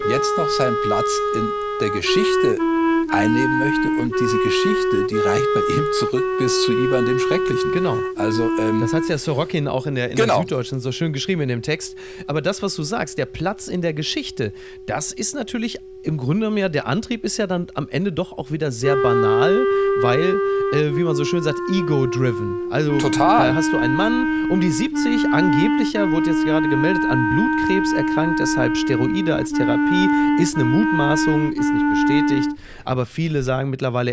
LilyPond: \new Staff \with { instrumentName = "clarinet" } { \time 4/4 \tempo 4 = 59 gis'2 fis'8 e'8 dis'4 | fis'4 gis'4 fis'2 | e'4 fis'2.~ | fis'1~ |
fis'2~ fis'8 g'4.~ | g'8 f'2 dis'4.~ | dis'8 d'4 dis'2~ dis'8~ | dis'4 d'4 dis'4 d'4 | }